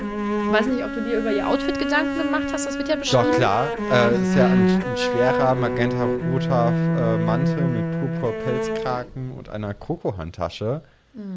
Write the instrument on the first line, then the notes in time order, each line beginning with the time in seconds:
cello
0.00 G#3
0.68 C#4
3.07 B3
3.44 A#3
3.77 G#3
4.12 F#3
4.82 B3
5.49 B2
6.20 E3
8.24 A3